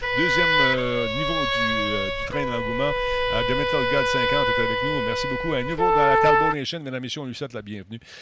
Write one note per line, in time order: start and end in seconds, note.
0.01 0.76 B4
0.76 2.30 C#5
2.31 5.77 B4
5.78 6.54 A4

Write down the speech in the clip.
deuxième euh, niveau du, euh, du train de l'engouement. Euh, The Metal God 50 est avec nous. Merci beaucoup. Un nouveau dans la Talbot Nation, mesdames et messieurs, on lui souhaite la bienvenue.